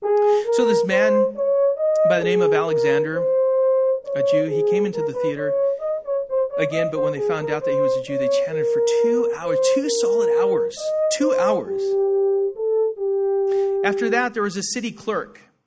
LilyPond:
\new Staff \with { instrumentName = "horn" } { \time 4/4 \tempo 4 = 134 gis'4 ais'4 c''4 cis''4 | dis''4 gis'4 ais'4 c''4~ | c''4 cis''4 gis'4 ais'8 b'8 | cis''4 dis''8 cis''8 c''8 cis''8 dis''8 c''8 |
gis'8 ais'8 c''4 cis''4 ais'4~ | ais'4 c''4 ais'2 | dis''4 c''4 g'2 | a'4 g'2. | }